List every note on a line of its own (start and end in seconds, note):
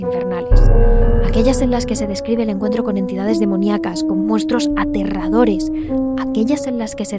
0.01 0.67 B3
0.69 1.32 A#3
1.32 1.95 B3
1.95 2.60 C#4
2.61 3.26 B3
3.26 3.91 E4
3.91 4.56 D#4
4.56 5.18 D4
5.18 5.84 D#4
5.88 6.52 C4
6.52 7.17 C#4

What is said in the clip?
infernales, aquellas en las que se describe el encuentro con entidades demoníacas, con monstruos aterradores, aquellas en las que se